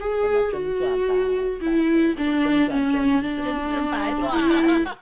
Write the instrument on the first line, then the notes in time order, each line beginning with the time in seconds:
viola
0.00 G#4
0.52 F#4
1.61 E4
2.17 D4
2.70 C#4
3.22 D4
4.32 E4